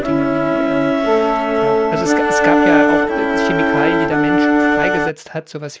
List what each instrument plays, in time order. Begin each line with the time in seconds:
0.00 bassoon C#4, cello C#4, saxophone E4, clarinet E5
1.04 bassoon A3, saxophone A4
2.03 bassoon D4, cello D4, clarinet F#5
3.07 bassoon C#4, cello E4, clarinet G5
4.09 bassoon D4, cello D4, clarinet F#5